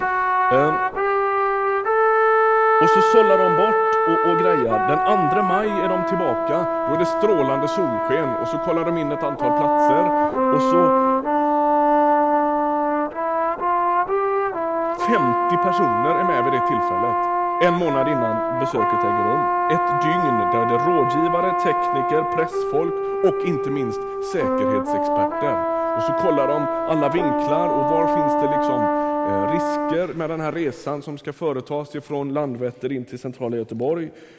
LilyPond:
\new Staff \with { instrumentName = "trombone" } { \time 4/4 \tempo 4 = 64 fis'4 g'4 a'2~ | a'4 fis'4 e'2~ | e'2 d'4 c'4 | d'2 e'8 f'8 g'8 e'8 |
f'2. e'4 | f'1 | g'2 c'8 d'8 e'4~ | e'4 d'2. | }